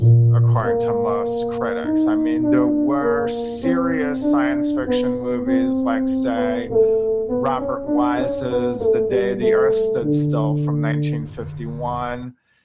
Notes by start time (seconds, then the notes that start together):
0.00 A#2
0.63 A#3
1.84 D#4
2.43 D4
3.01 A#3
3.62 C4
4.21 D4
4.87 B3
5.46 C4
6.35 B3
6.70 A3
7.28 B3
7.58 C#4
7.86 D4
8.18 C#4
8.49 B3
8.80 A3
9.09 G3
9.40 A3
10.01 D3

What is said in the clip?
according to most critics. I mean, there were serious science fiction movies like, say, Robert Wise's The Day the Earth Stood Still from 1951